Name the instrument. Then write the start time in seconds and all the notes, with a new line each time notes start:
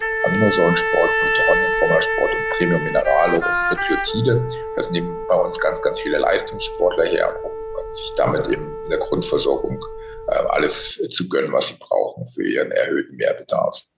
oboe
0.00 A4
3.03 G4
3.40 F4
3.76 G4
4.07 A4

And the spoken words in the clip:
Aminosäurensport, Mitochondrienformelsport und Premium-Minerale und Nukleotide. Das nehmen bei uns ganz, ganz viele Leistungssportler her, um sich damit eben in der Grundversorgung äh, alles zu gönnen, was sie brauchen für ihren erhöhten Mehrbedarf.